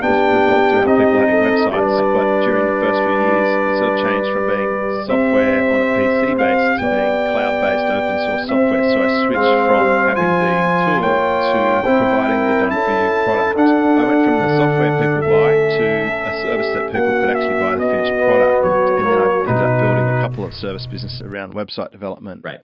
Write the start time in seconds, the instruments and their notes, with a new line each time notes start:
0.00 tuba B3, trombone D4, horn G4, trumpet G5
0.85 tuba C4, trombone D#4, trumpet D#5
1.29 horn A4
1.71 tuba G3, trombone D4, horn B4, trumpet D5
4.24 trombone G4
5.06 tuba C4, horn C5, trumpet E5
6.38 trumpet F5
6.77 tuba B3, horn D5, trumpet G5
8.47 tuba C4, horn C5, trumpet E5
9.33 tuba G#3, trombone C4, trumpet F5
9.75 tuba G3
10.14 tuba F3, trombone F4, trumpet G#5
11.00 tuba A#3, horn C#5, trumpet G5
11.83 tuba C4, trombone E4, horn C5
12.29 horn A#4
12.70 tuba C#4, horn A4, trumpet A5
13.54 tuba D4, trombone D4, trumpet F#5
14.39 tuba D3
15.21 tuba A3, trombone C#4, trumpet E5
16.52 horn G4
16.93 tuba A#3, horn F#4, trumpet F#5
17.34 trumpet E5
17.77 tuba B3, trumpet D#5
18.17 trombone B3
18.62 tuba F#3, trumpet C#5
19.03 trombone A#3
19.46 tuba B2, trombone D#4, trumpet B4